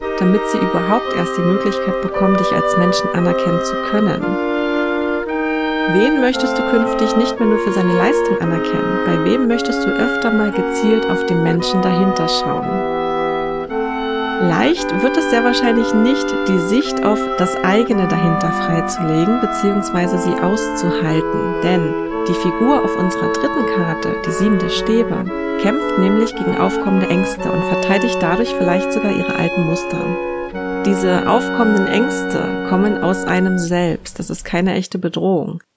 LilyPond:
<<
  \new Staff \with { instrumentName = "oboe" } { \time 4/4 \tempo 4 = 57 dis''2 d''4 dis''4 | f''4 g''4 f''8 dis''8 cis''4 | dis''4 f''4 fis''4 dis''4 | e''4 fis''4 g''4 f''4 |
e''4 d''4 e''4 c''4 | b'4 cis''2. | e''4 fis''8 gis''8 a''4 gis''4~ | gis''4 fis''2. | }
  \new Staff \with { instrumentName = "horn" } { \time 4/4 ais'4 c''4 d''4 c''4 | ais'2 c''4 ais'4 | gis'2 fis'2 | g'4 a'4 g'2~ |
g'4. f'8 e'4. a'8 | gis'4 a'2. | gis'4 a'8 b'8 cis''2~ | cis''8 b'8 ais'2. | }
  \new Staff \with { instrumentName = "clarinet" } { \time 4/4 g'1 | f'4 dis'4 c'4 f'4 | dis'4 cis'2 b4~ | b4 c'4 d'2 |
c'4 b2 c'8 d'8 | e'2. fis'4 | e'8 d'8 cis'4 fis'2 | f'4 cis'2. | }
  \new Staff \with { instrumentName = "bassoon" } { \time 4/4 dis'4 c'4 b4 c'4 | d'4 dis'4 a4 ais4 | c'4 cis'4 ais4 b4 | e4 a4 b2 |
c'4 g4 gis4 a4 | e4 a2 gis8 fis8 | cis'8 b8 a8 gis8 fis4 cis'4 | cis4 fis2. | }
>>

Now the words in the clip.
damit sie überhaupt erst die Möglichkeit bekommen, dich als Menschen anerkennen zu können. Wen möchtest du künftig nicht mehr nur für seine Leistung anerkennen? Bei wem möchtest du öfter mal gezielt auf den Menschen dahinter schauen? Leicht wird es sehr wahrscheinlich nicht, die Sicht auf das eigene dahinter freizulegen bzw. sie auszuhalten, denn die Figur auf unserer dritten Karte, die sieben der Stäbe, kämpft nämlich gegen aufkommende Ängste und verteidigt dadurch vielleicht sogar ihre alten Muster. Diese aufkommenden Ängste kommen aus einem selbst, das ist keine echte Bedrohung.